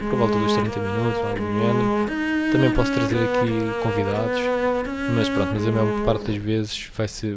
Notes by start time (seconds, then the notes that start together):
0.00 G#3
0.66 A#3
1.38 G#3
2.07 D#4
2.75 C#4
3.12 B3
3.48 A#3
4.15 B3
4.85 C#4
5.56 G#3